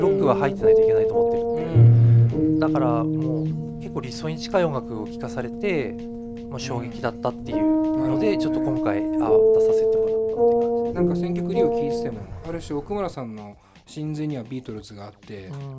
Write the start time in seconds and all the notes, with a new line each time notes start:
0.00 G3
0.61 A3
1.12 A#3
1.74 A#2
2.33 D#3
3.48 A#3
7.51 D#4
9.26 A3
10.36 A#3
10.98 F3
11.53 A#3